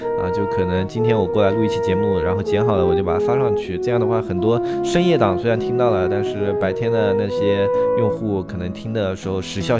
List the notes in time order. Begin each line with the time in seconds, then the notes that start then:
0.01 A#4
0.95 A4
1.24 A#4
2.44 G#4
2.73 G4
3.02 G#4
3.64 F#4
4.24 F4
5.45 F#4
6.35 G#4
6.67 A#4
7.26 B4